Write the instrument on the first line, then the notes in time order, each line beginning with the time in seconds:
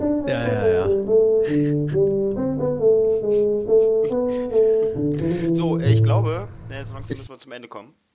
tuba
0.00 D4
0.21 C#4
0.44 B3
0.60 A3
0.83 G3
1.06 A3
1.47 D3
1.92 G3
2.36 C4
2.59 B3
2.79 A3
3.22 G#3
3.67 A3
4.09 B3
4.51 A3
4.95 D3
5.20 E3
5.29 F3
5.40 E3
5.84 A2